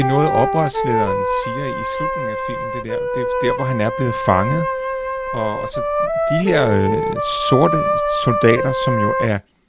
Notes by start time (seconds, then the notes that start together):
0.00 G4
0.73 A4
1.05 B4
1.41 C5
2.87 B4
3.57 C5
5.72 D5
6.06 E5
6.44 A4
7.14 D5
8.56 C5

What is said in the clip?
er noget, oprørslederen siger i slutningen af filmen. Det, der, det er der, hvor han er blevet fanget. Og, og så de her øh, sorte soldater, som jo er